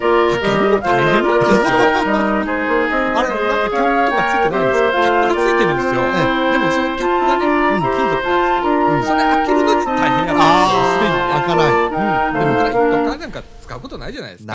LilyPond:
<<
  \new Staff \with { instrumentName = "flute" } { \time 4/4 \tempo 4 = 146 d''4 dis''4 f''8 dis''8 d''4 | g''4 dis''4 c''4 dis''4~ | dis''4 f''4 g''4 e''4 | f''4 g''2.~ |
g''4 a''4 ais''2 | a''4 ais''4 g''4 ais''4 | a''4 ais''2 a''4~ | a''4 g''4 f''2 | }
  \new Staff \with { instrumentName = "oboe" } { \time 4/4 ais'2 c''4 ais'4~ | ais'2 gis'2 | c''4 cis''2 c''4~ | c''4 d''4 c''2~ |
c''2 d''4 c''4~ | c''4 ais'2. | dis''4 d''4 c''2 | d''4 ais'4 c''4 ais'4 | }
  \new Staff \with { instrumentName = "clarinet" } { \time 4/4 f'4 g'4 f'2 | dis'1 | gis'2 ais'4 g'4 | f'2. e'4~ |
e'4 f'2 g'4 | f'2 dis'4 f'4 | dis'4 f'4 g'4 f'4~ | f'4 dis'2 d'4 | }
  \new Staff \with { instrumentName = "bassoon" } { \time 4/4 ais4 g4 a4 ais4 | dis4 g4 gis8 ais8 c'4 | gis4 cis'4 ais4 c'8 ais8 | a4 ais4 c'2~ |
c'4 f'8 e'8 d'4 e'4 | f'4 d'4 dis'4 d'4 | c'4 d'4 e'4 f'4 | ais4 dis'4 a4 ais4 | }
>>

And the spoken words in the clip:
開けるの大変なんですよ。あれ、なんかキャップとかついてないんですか？キャップがついてるんですよ。ええでもそのキャップがね、うん金属なんですけど、うんそれ開けるのに大変やったんですよ、すでにね。開かない。うん。で、うん僕ら一斗缶なんか使うことないじゃないですか。